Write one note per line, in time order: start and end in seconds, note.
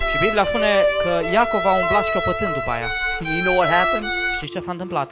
0.00 0.39 E5
0.42 1.22 D5
1.22 2.80 E5
2.80 3.20 F#5
3.24 3.60 G5
3.60 4.00 E5
4.02 4.42 F#5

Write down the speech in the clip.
Și Biblia spune că Iacov a umblat șchiopătând după aia. You know what happened? Știți ce s-a întâmplat?